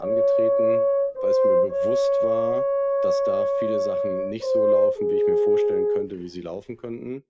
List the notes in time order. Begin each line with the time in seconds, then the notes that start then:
0.00 C#5
1.14 C5
1.69 C#5
4.40 C5
4.95 G#4